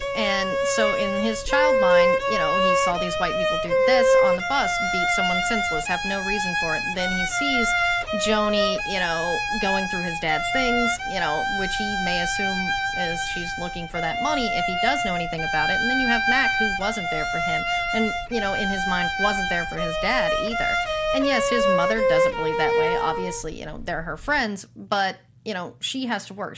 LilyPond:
\new Staff \with { instrumentName = "violin" } { \time 4/4 \tempo 4 = 82 cis''2 c''4 cis''4 | dis''4 c''4 f''2 | gis''4. fis''8 f''4 dis''4 | gis''2 f''4 g''4~ |
g''2. f''4~ | f''4 g''2 f''4~ | f''4 g''2 dis''4 | f''8 dis''8 cis''4 c''8 ais'4. | }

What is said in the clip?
and so, in his child mind, you know, he saw these white people do this on the bus, beat someone senseless, have no reason for it. Then he sees Joni, you know, going through his dad's things, you know, which he may assume is she's looking for that money if he does know anything about it. And then you have Mac, who wasn't there for him, and, you know, in his mind, wasn't there for his dad either. And yes, his mother doesn't believe that way. Obviously, you know, they're her friends, but you know, she has to work.